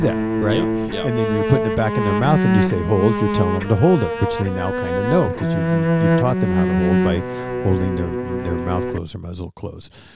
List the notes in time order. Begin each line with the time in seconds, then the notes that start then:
0.00 A2
0.92 A3
1.78 G#3
2.25 F#3
2.71 G#3
3.63 A#3
4.45 B3
5.40 E3
6.25 F#3
7.14 B2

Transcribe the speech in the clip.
that, right? Yeah. yeah. And then you're putting it back in their mouth and you say hold, you're telling them to hold it, which they now kind of know because you've you've taught them how to hold by holding their their mouth closed or muzzle closed.